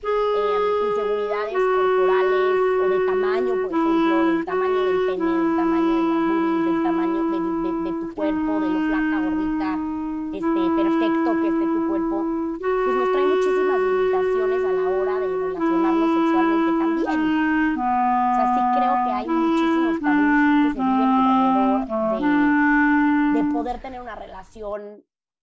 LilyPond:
\new Staff \with { instrumentName = "clarinet" } { \time 4/4 \tempo 4 = 81 gis'2 fis'2~ | fis'4 e'4 fis'4 e'4~ | e'2. dis'4~ | dis'2 e'2~ |
e'4 fis'2.~ | fis'4 e'2 dis'4 | b2 e'4 d'4 | c'4. a8 d'2 | }